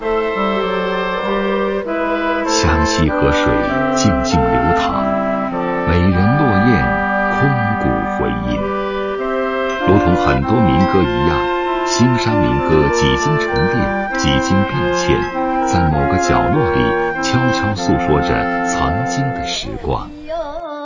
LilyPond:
<<
  \new Staff \with { instrumentName = "flute" } { \time 4/4 \tempo 4 = 98 e''4 d''2 e''4 | c''4 d''4 e''4 f''4 | e''4 d''2.~ | d''2. e''4 |
f''4 g''4 a''2~ | a''2 g''2 | gis''4 g''4 f''4 g''4~ | g''4 f''2. | }
  \new Staff \with { instrumentName = "oboe" } { \time 4/4 c''2. b'4 | a'4 g'2 a'4 | e'4 a'4 g'2~ | g'2 b'4 c''4~ |
c''8 b'8 c''2. | d''2. c''4~ | c''4. ais'8 gis'4 cis''4 | c''4 a'2. | }
  \new Staff \with { instrumentName = "clarinet" } { \time 4/4 a'2 g'4 e'4~ | e'4 d'4 c'2~ | c'2 b2~ | b2 g'2 |
f'4 e'4 f'2~ | f'2. e'4 | f'4 e'4 f'2 | e'4 c'2. | }
  \new Staff \with { instrumentName = "bassoon" } { \time 4/4 a8 g8 fis4 g4 gis4 | a4 b4 c'4 a4 | g4 f4 g2~ | g2. c'4 |
d'4 c'4 f'4 e'4 | d'8 c'8 ais8 a8 ais8 g8 c'4 | f4 c'4 cis'8 c'8 ais4 | c'4 f2. | }
>>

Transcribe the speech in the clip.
湘西河水静静流淌。美人落雁，空谷回音。如同很多民歌一样，兴山民歌几经沉淀，几经变迁，在某个角落里悄悄诉说着曾经的时光。